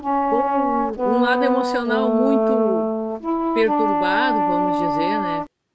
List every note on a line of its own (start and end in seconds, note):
0.00 0.91 C#4
0.95 1.83 B3
1.83 3.19 A3
3.19 3.63 E4
3.63 5.45 D4